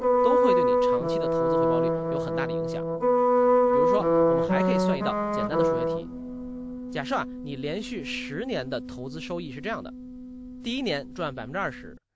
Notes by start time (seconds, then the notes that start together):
0.00 B3
0.99 E3
2.99 B3
3.99 E3
4.47 F#3
4.99 G#3
5.50 E3
5.99 B3